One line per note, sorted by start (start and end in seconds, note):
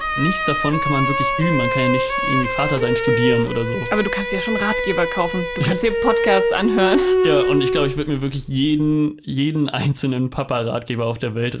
0.00 0.69 D#5
0.72 1.40 C#5
1.40 2.09 C5
2.09 2.43 C#5
2.43 2.78 C5
2.80 3.47 A#4
3.47 5.88 B4
5.89 6.58 A#4
6.59 7.97 F#4